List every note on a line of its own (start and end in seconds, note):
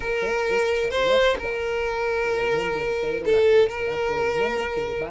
0.00 0.90 A#4
0.90 1.36 C5
1.38 3.23 A#4
3.25 3.69 A4
3.69 5.07 A#4